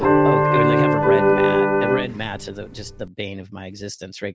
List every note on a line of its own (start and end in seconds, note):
0.00 1.02 D3
0.00 2.07 D4
0.00 0.49 G4
0.00 1.01 C5
0.49 1.00 F#4
1.01 2.04 G3
1.01 2.04 G4
1.01 2.03 B4